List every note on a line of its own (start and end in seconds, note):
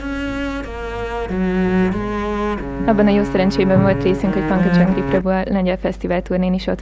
0.00 0.64 C#4
0.64 1.29 A#3
1.29 1.92 F#3
1.92 2.58 G#3
2.59 4.22 C#3
4.23 4.55 D#3
4.55 4.88 F3
4.88 5.21 C#3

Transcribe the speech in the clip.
month. abban a jó szerencsében volt részünk, hogy Pankajangri Prabhu a lengyel fesztivál turnén is ott